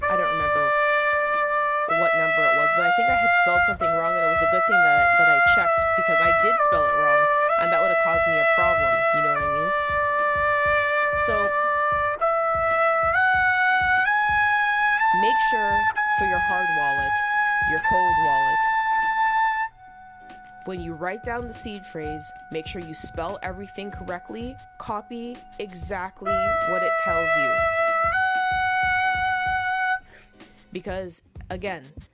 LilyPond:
\new Staff \with { instrumentName = "trumpet" } { \time 4/4 \tempo 4 = 64 d''2 e''4 f''4 | e''4 f''4 e''4 d''4 | e''2 d''2~ | d''4 e''4 fis''4 gis''4 |
a''4 gis''2 a''4~ | a''4 fis''2.~ | fis''1 | e''2 fis''2 | }